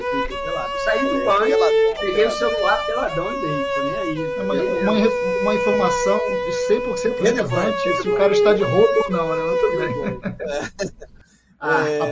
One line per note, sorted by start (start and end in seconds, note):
0.00 0.28 B4
0.30 1.39 C#5
1.39 1.94 A4
1.96 3.06 D5
3.08 4.15 C#5
4.15 7.46 B4
7.50 8.04 C#5
8.04 8.59 G#4
8.59 9.10 C#5
9.10 10.20 B4